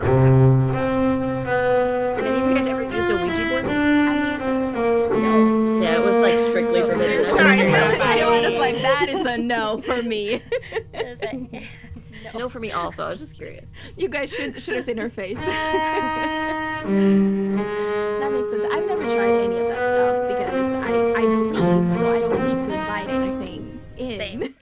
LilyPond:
\new Staff \with { instrumentName = "double bass" } { \time 4/4 \tempo 4 = 82 c4 c'4 b4 c'4 | f'8 e'8 d'4 c'8 ais8 a4 | ais4. gis8 g8 dis8 ais4 | dis1~ |
dis1~ | dis4 dis'2 g4 | gis2 ais4 b4 | c'8 ais8 a8 f8 ais8 c'8 dis'8 c'8 | }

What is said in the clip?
us out. So Have any of you guys ever used a Ouija Aw. board? I mean, that's cool. no. Yeah, it was like strictly No, forbidden. I was just sorry. curious. Right. Joanna's like, that is a no for me. Is it? It's no. no for me also. I was just curious. you guys should should have seen her face. that makes sense. I've never tried any of that stuff because I I believe, so I don't need to invite anything in. Same.